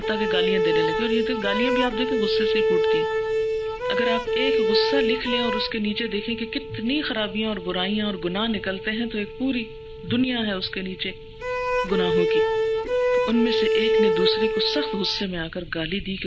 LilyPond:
\new Staff \with { instrumentName = "violin" } { \time 4/4 \tempo 4 = 126 a'2. b'4 | a'1 | b'4 a'2 b'4 | a'1~ |
a'1~ | a'1 | b'4 a'2 b'4 | a'1 | }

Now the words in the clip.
تھا کہ گالیاں دینے لگے۔ اور یہ تو گالیاں بھی آپ دیکھیں، غصے سے ہی پھوٹتی۔ اگر آپ ایک غصہ لکھ لیں اور اس کے نیچے دیکھیں کہ کتنی خرابیاں اور برائیاں اور گناہ نکلتے ہیں، تو ایک پوری دنیا ہے اس کے نیچے گناہوں کی۔ ان میں سے ایک نے دوسرے کو سخت غصے میں آ کر گالی دی کہ